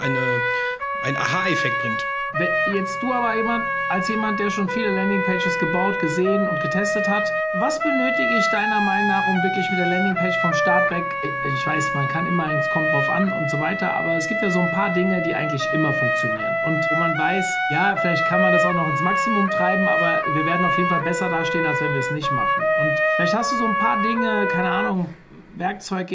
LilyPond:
\new Staff \with { instrumentName = "trumpet" } { \time 4/4 \tempo 4 = 77 b'4 cis''2 dis''8 cis''8~ | cis''2 b'2 | dis''2 e''4 gis''4 | fis''4 e''8 d''8 cis''2 |
dis''4 e''2. | dis''4 e''4 fis''4 e''8 dis''8 | cis''4 dis''4 cis''4 b'4~ | b'8 cis''8 dis''4 cis''4 b'4 | }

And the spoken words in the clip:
eine, ein Aha-Effekt bringt. Jetzt du aber jemand, als jemand, der schon viele Landingpages gebaut, gesehen und getestet hat, was benötige ich deiner Meinung nach, um wirklich mit der Landingpage vom Start weg, ich weiß, man kann immer, es kommt drauf an und so weiter, aber es gibt ja so ein paar Dinge, die eigentlich immer funktionieren und wo man weiß, ja, vielleicht kann man das auch noch ins Maximum treiben, aber wir werden auf jeden Fall besser dastehen, als wenn wir es nicht machen. Und vielleicht hast du so ein paar Dinge, keine Ahnung, Werkzeuge,